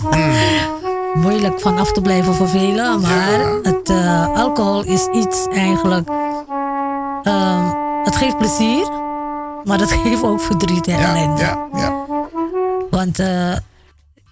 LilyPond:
\new Staff \with { instrumentName = "saxophone" } { \time 4/4 \tempo 4 = 149 dis'2 fis'2 | gis'4 fis'2 e'8 fis'8 | gis'4 fis'8 e'8 d'2 | fis'2 e'4 d'4 |
cis'2 d'2~ | d'1 | e'2. d'4~ | d'4 cis'4 d'8 e'8 fis'4 | }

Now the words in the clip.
Hm. Moeilijk van af te blijven voor velen, maar het eh, alcohol is iets eigenlijk. ehm, het geeft plezier, maar het geeft ook verdriet en ellende. Ja, ja. Want eh,